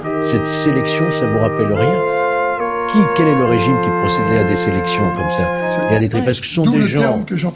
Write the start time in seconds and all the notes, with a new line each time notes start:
0.00 D#3 G4 A#4 D#5
1.73 A3 F4 C5 F5
2.57 A#3 A#4 C#5
3.43 F3 A4 C5
5.16 C5 G#5
5.60 D#4